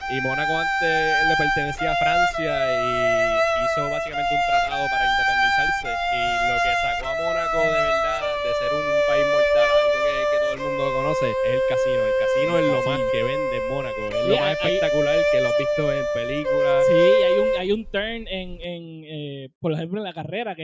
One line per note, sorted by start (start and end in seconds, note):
0.00 1.76 G5
1.78 2.33 F5
2.33 4.10 E5
4.12 4.70 F5
4.70 5.84 G5
5.84 7.02 F5
7.04 8.21 E5
8.21 10.56 D5
10.57 14.10 C5
14.11 16.44 D5
16.44 17.61 C5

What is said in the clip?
Y Mónaco antes le pertenecía a Francia y hizo básicamente un tratado para independizarse. Y lo que sacó a Mónaco de verdad de ser un país mortal, a algo que, que todo el mundo lo conoce, es el casino. El casino El es lo más que vende en Mónaco. Es Sí, lo más hay- hay- espectacular que lo has visto en películas. Sí, hay un, hay un turn en, en eh, por ejemplo, en la carrera, que